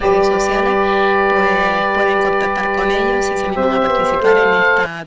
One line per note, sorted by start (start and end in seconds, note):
0.00 3.55 G3
0.00 4.21 G4
0.00 3.54 B4
0.00 3.52 D5
3.55 3.87 C4
3.55 4.86 C5
3.55 4.22 E5
3.87 4.20 B3
4.20 4.86 A3
4.20 4.86 A4
4.20 4.86 F5